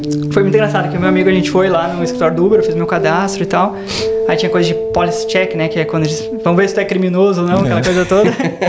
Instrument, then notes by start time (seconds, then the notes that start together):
tuba
0.00 D3
1.01 D4
1.51 C#4
1.98 B3
2.49 A3
2.95 G3
3.97 A3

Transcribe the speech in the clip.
Foi muito engraçado, que o meu amigo, a gente foi lá no escritório do Uber, eu fiz meu cadastro e tal. Aí tinha coisa de policy check, né? Que é quando eles. Vamos ver se tu é criminoso ou não, aquela coisa toda.